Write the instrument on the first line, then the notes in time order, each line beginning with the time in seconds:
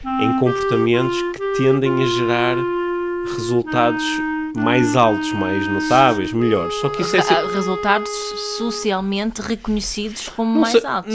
clarinet
0.03 C4
0.44 G4
0.90 F4
1.37 G4
1.81 F4
3.63 D#4
4.54 D4
4.99 D#4
6.37 G#4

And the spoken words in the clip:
em comportamentos que tendem a gerar resultados mais altos, mais notáveis, melhores. Só que isso é ser... resultados socialmente reconhecidos como não mais sei, altos.